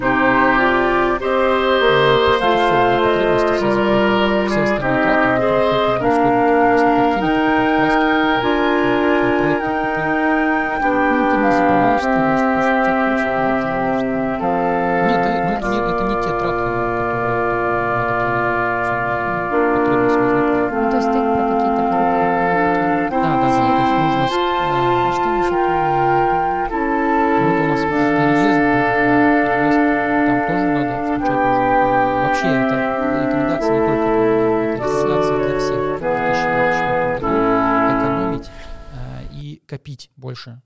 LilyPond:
<<
  \new Staff \with { instrumentName = "flute" } { \time 4/4 \tempo 4 = 50 c''8 d''8 dis''4 f''8 dis''8 d''4 | dis''4 f''4 g''4 gis''4 | g''4. f''8 e''2 | f''4 d''2.~ |
d''4~ d''16 f''2 g''8.~ | g''16 a''4 g''4 a''4 f''8.~ | f''2 g''4 e''4~ | e''4 d''8 cis''8 b'4 a'4 | }
  \new Staff \with { instrumentName = "oboe" } { \time 4/4 g'4 c''2 ais'8. gis'16 | g'8 c''8 ais'2.~ | ais'4 g'2. | a'4 f'2.~ |
f'2~ f'16 a'4 c''8.~ | c''4~ c''16 ais'4 a'4.~ a'16~ | a'2 g'2 | a'2 gis'4 e'4 | }
  \new Staff \with { instrumentName = "clarinet" } { \time 4/4 dis'8 f'8 g'4 f'2 | dis'8 gis'8 d'4 dis'4 f'4 | dis'4 d'4 c'2~ | c'4 ais2.~ |
ais16 d'4 c'4. d'8 e'8.~ | e'16 f'2 e'4 d'8.~ | d'2. c'8 d'8 | e'4 fis'4 b4 cis'4 | }
  \new Staff \with { instrumentName = "bassoon" } { \time 4/4 c4 c'8 ais8 a4 g4 | c'4 ais4 dis'4 d'4 | dis'4 b4 c'4 c4 | f4 ais,2.~ |
ais,16 ais4 a4 f4 c'8.~ | c'16 f'2 cis'4 d'8.~ | d'2 b4 c'4 | a4 d4 e4 a,4 | }
>>